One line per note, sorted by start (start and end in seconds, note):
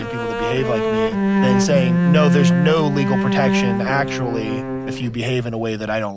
0.00 0.56 A#3
0.58 1.12 A3
1.12 1.66 G3
1.66 2.75 F3
2.75 3.86 G3
3.90 5.01 C3